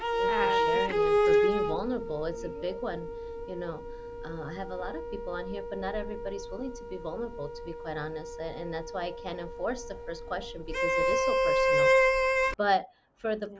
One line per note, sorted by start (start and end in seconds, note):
0.00 0.90 A#4
0.91 1.78 G#4
1.78 10.73 A#4
10.73 12.53 C5